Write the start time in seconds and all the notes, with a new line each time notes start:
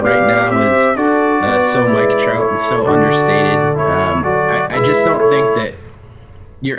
0.00 B3 G4 D5 F5
0.49 C4 C5 E5
0.95 D4 F#4 A4 D5
1.44 B3 B4
1.86 G#3 E4
2.36 A3 A4 C#5
2.85 D3 F#4 D5
3.75 A3 E4 C#5
4.23 F#3 F#4 D5
4.72 G#3 E4 B4 E5
5.16 A3 A4 C#5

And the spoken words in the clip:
right now is uh, so Mike Trout and so understated. Um, I, I just don't think that your